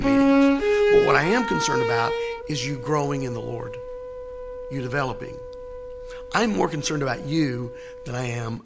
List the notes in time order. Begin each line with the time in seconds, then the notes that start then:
0.02 C#4
0.59 G#4
1.21 A#4
2.40 B4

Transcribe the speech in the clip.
meetings. But what I am concerned about is you growing in the Lord, you developing. I'm more concerned about you than I am